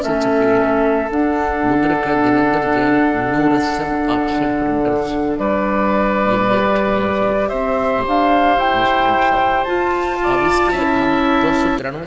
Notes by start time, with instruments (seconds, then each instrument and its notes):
0.00 bassoon A3, clarinet C#4, oboe A4, flute E5
1.10 bassoon D4, clarinet D4, flute F#5
4.30 bassoon D3
5.37 bassoon G3, oboe B4, flute D5
6.46 clarinet G4
7.48 bassoon C4, oboe C5, flute E5
8.07 bassoon D4, flute F5
8.57 bassoon E4, flute G5
9.64 clarinet F4, bassoon F4, flute A5
10.22 oboe D5
10.71 bassoon C#4, clarinet E4, oboe E5